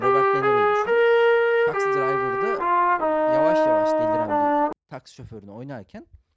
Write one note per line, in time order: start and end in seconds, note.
0.01 0.42 G4
0.42 0.85 G#4
0.86 1.72 A#4
1.73 2.58 G4
2.59 3.00 F4
3.00 4.28 D#4
4.28 4.71 D4